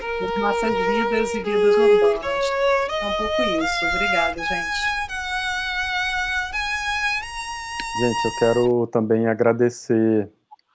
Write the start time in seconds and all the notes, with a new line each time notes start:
0.00 A#4
1.44 G#4
2.22 C#5
2.88 D#5
3.60 F5
4.37 G#5
5.08 F#5
6.52 G#5
7.22 A#5